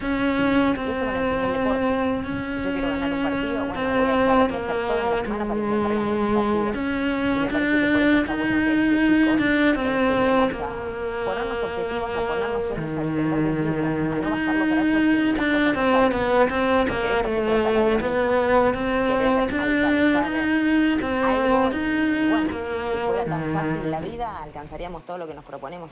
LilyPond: \new Staff \with { instrumentName = "cello" } { \time 4/4 \tempo 4 = 80 cis'4 c'2 cis'4~ | cis'4 c'4 ais4 gis4~ | gis4 cis'4 d'4 dis'4~ | dis'8 d'8 c'4 ais2~ |
ais4 dis2 dis'4~ | dis'8 d'8 c'8 b8 c'8 ais8 a4 | b4 c'4 d'4 dis'4 | c'4 dis'4 ais4 dis4 | }